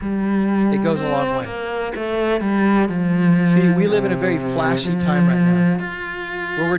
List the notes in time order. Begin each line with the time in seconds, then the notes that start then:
0.01 G3
0.95 C4
1.44 A#3
1.95 A3
2.41 G3
2.89 F3
3.89 C3
4.83 F3
5.79 F4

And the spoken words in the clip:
it goes a long way. See, we live in a very flashy time right now where we're